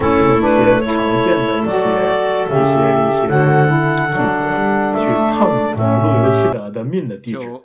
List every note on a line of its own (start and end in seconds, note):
0.00 1.63 A3
0.00 0.37 C#4
0.00 0.80 E4
0.00 0.42 A4
0.40 0.81 D4
0.40 0.80 B4
0.80 1.66 E4
0.80 6.15 A4
0.80 1.63 C#5
1.64 2.46 F#3
1.64 2.49 F#4
1.64 2.47 D5
2.48 3.30 C#3
2.48 3.28 G4
2.48 3.29 E5
3.28 4.12 D3
3.28 3.66 F#4
3.28 4.93 F#5
3.66 4.07 E4
4.12 4.53 F#3
4.12 5.77 D4
4.53 4.94 G3
4.93 5.75 A3
4.93 5.33 E5
5.33 5.74 D5
5.75 6.53 A2
5.75 6.53 C#4
5.75 6.53 E5
6.20 6.53 G4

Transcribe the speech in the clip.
用一些常见的一些一些一些 组合去碰你的路由器的的 min 的地址。